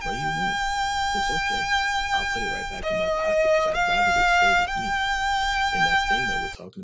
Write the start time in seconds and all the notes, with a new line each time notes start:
0.00 G5
2.83 D#5
3.74 F5
4.67 G5